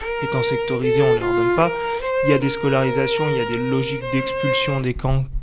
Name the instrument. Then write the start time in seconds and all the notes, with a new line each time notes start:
violin
0.00 A#4
0.82 A4
1.20 F4
1.61 A#4
2.00 C5
2.40 A#4
4.00 C5